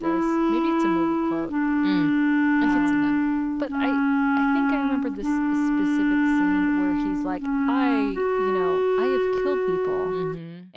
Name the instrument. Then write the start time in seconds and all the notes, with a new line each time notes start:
clarinet
0.00 E4
1.49 D4
3.68 C#4
5.22 D4
7.39 C#4
8.12 F#4